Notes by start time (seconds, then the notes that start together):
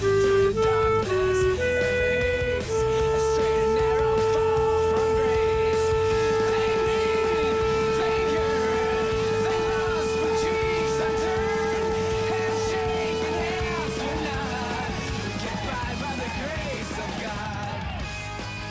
0.00 G4
0.53 A4
1.05 F#4
1.56 B4
2.64 A4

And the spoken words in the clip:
through the darkness and the haze, a straight and narrow fall from grace. They need, they yearn, they lost with cheeks unturned, handshake and hands for none, get by by the grace of God.